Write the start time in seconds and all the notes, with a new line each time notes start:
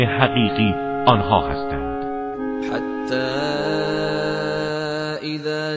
0.00 C#3 C#4 G#4 F5
1.17 C#4
1.76 F#5
2.34 C4 D#4 G#5
3.52 G#3 C5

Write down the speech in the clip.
حقیقی آنها هستند. حتى إذا